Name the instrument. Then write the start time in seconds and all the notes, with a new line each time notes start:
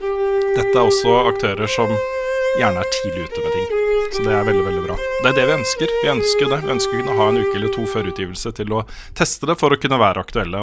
violin
0.00 G4
1.64 C5
3.30 A#4
3.70 G#4
4.12 G4
4.97 C5
5.76 A#4
6.17 G#4
6.61 G4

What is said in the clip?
Dette er også aktører som gjerne er tidlig ute med ting. Så det er veldig veldig bra. Det er det vi ønsker. Vi ønsker jo det. Vi ønsker å kunne ha en uke eller to før utgivelse til å teste det for å kunne være aktuelle.